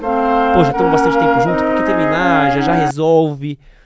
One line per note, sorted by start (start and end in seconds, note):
0.00 0.72 A3
0.00 0.73 C4
0.00 0.72 C5
0.00 0.71 F5
0.71 1.45 A#3
0.71 1.45 C#4
0.71 1.81 A#4
0.71 1.07 F#5
1.13 1.46 F5
1.46 2.18 C4
1.46 2.19 D#4
1.46 2.18 D#5
1.85 2.91 G#4
2.18 2.90 C#4
2.18 2.53 C#4
2.18 2.55 F5
2.53 2.89 D#4
2.53 2.91 F#5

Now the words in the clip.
pô, já estamos bastante tempo junto, por que terminar? Já já resolve.